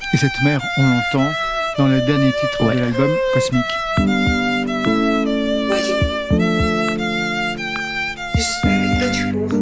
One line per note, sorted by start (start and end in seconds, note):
0.00 0.58 G5
0.59 1.17 F5
1.18 1.74 E5
1.74 2.91 D5
2.92 3.50 C5
3.52 4.06 E5
4.06 4.65 F5
4.67 5.25 E5
5.25 6.39 D5
6.39 6.97 E5
6.98 7.56 F5
7.57 8.16 G5
8.16 9.33 F5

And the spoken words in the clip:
Et cette mère, on l'entend dans le dernier titre Ouais. de l'album, Cosmique. Wajo. Dus ik geboren